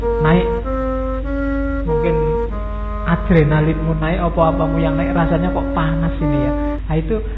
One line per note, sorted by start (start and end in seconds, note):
0.00 0.62 A#3
0.62 1.22 C4
1.22 1.84 C#4
1.86 2.48 A#3
2.49 4.33 G#3
4.33 6.18 C#4
6.18 6.78 D4